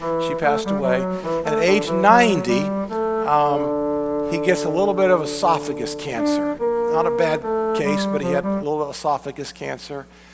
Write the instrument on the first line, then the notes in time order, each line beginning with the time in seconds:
bassoon
0.00 E3
0.41 A3
0.65 G3
0.81 F#3
1.22 E3
1.43 A3
1.65 D3
1.85 E3
2.07 F#3
2.46 G3
2.89 A3
3.27 D3
6.15 D4
6.58 A#3
7.41 A3
7.83 G3
8.21 F3
8.42 G3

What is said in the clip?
She passed away. And at age 90, um, he gets a little bit of esophagus cancer. Not a bad case, but he had a little esophagus cancer.